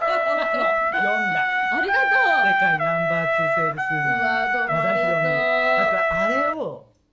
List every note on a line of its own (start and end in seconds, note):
0.00 0.92 E5
0.92 1.86 F#5
1.87 2.79 G5
2.79 3.72 E5
3.76 4.67 F#5
4.67 6.54 E5